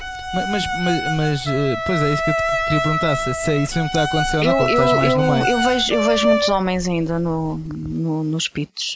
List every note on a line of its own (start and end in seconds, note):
0.00 1.45 F#5
1.45 3.67 E5
3.71 4.44 F#5
4.44 5.18 E5
5.18 5.90 F#5
5.90 6.64 D5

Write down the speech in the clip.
Mas, mas, mas, eh, pois é, isso que eu te queria perguntar: se, se é isso mesmo que está a acontecer ou não, quando estás mais eu, no meio. Eu vejo, eu vejo muitos homens ainda no, no, nos pits.